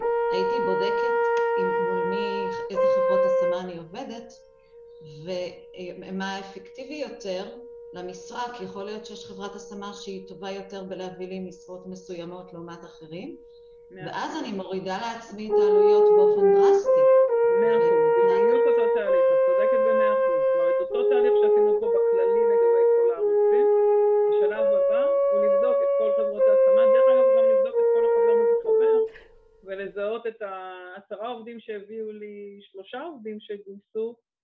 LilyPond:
\new Staff \with { instrumentName = "horn" } { \time 4/4 \tempo 4 = 66 ais'2. c''4 | ais'1~ | ais'1~ | ais'1~ |
ais'4 gis'4 g'8 c''8 ais'4~ | ais'4 c''2 gis'4 | ais'4. gis'4. cis''4~ | cis''4 c''4. ais'4 a'8 | }